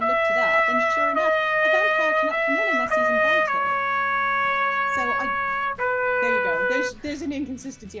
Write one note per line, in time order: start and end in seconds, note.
0.00 1.15 E5
1.15 2.30 D#5
2.30 2.88 E5
2.90 3.47 D#5
3.47 5.77 C#5
5.78 6.93 B4